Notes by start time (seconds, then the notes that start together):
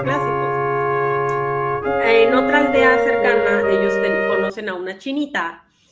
0.00 C#3 F4 G#4 C#5
1.81 C#4 G#4 C#5 F5
2.27 C4
2.72 A#3 A#4
3.18 G#3
3.62 G3 D#5